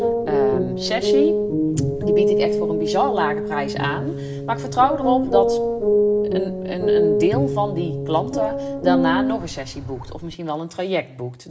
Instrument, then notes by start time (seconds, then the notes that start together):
tuba
0.00 A#3
0.26 G#3
0.52 F#3
1.01 G#3
1.49 D#3
1.77 C#3
2.00 G#3
3.76 C#3
4.81 C#4
5.01 C4
5.30 A#3
5.80 G#3
6.29 F#3
6.80 G#3
7.31 C#3
8.31 C#4
8.84 C4